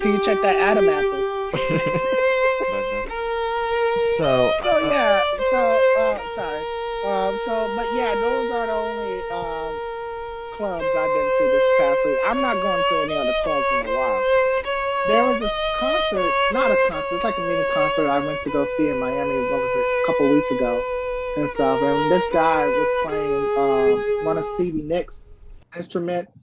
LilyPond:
\new Staff \with { instrumentName = "violin" } { \time 4/4 \tempo 4 = 78 g'2 c''2 | ais'4. dis''8 d''4 c''4 | ais'1~ | ais'2 c''2 |
cis''4 dis''8 cis''8 c''4 cis''4 | dis''4 cis''8 c''8 cis''2 | b'1 | ais'4 b'4 gis'2 | }